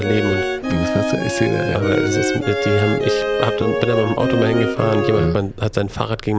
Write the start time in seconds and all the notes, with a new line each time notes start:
0.00 A#3 F#4 C#5 F#5
0.62 C4 D#4 D#5 G#5
1.18 C#4 F4 C#5
1.52 C5
1.77 D#4 F#4 A#4 F#5
2.10 C5
2.38 C#4 G#4 C#5 F5
2.99 G#3 C5 D#5
3.59 A#3 C#5
3.87 F#4
4.02 F4
4.17 C4 F#4 C5 D#5
4.51 A#4
4.76 C#3 F4 G#4 C#5